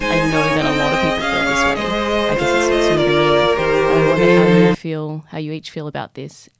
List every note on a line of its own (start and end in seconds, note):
0.00 0.27 G#3
0.00 0.86 D#4
0.00 0.28 C5
0.00 0.58 G#5
0.31 0.59 A#3
0.31 0.60 C#5
0.58 1.18 C4
0.58 1.46 D#5
0.58 1.17 G5
0.86 2.35 G#4
1.20 1.76 C#4
1.20 1.75 F5
1.46 1.75 C#5
1.75 2.35 G#3
1.75 2.96 C5
1.75 2.34 D#5
2.36 2.98 A3
2.36 3.55 F4
2.36 2.68 F5
2.71 2.97 D#5
2.96 3.57 A#3
2.96 4.15 A#4
2.96 3.56 D5
3.56 4.16 D#3
3.56 4.15 G4
3.56 4.75 C5
4.15 4.75 F3
4.15 4.46 F4
4.15 4.75 A4
4.48 4.75 D#4